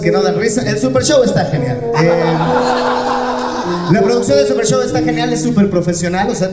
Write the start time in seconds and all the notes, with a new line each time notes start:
0.00 G#3
0.62 C#3
1.25 C#4
1.56 B3
1.81 A#3
2.45 B3
3.63 F3
3.95 G3
4.26 G#3
4.90 D#3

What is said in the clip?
que no dan risa. El Super Show está genial. Eh, la producción del Super Show está genial, es súper profesional. O sea,